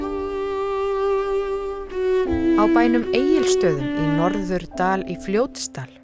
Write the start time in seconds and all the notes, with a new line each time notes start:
0.00 G4
1.91 F#4
2.27 E4
3.03 F#4
3.78 D4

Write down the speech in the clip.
Á bænum Egilstöðum í norður dal í Fljótsdal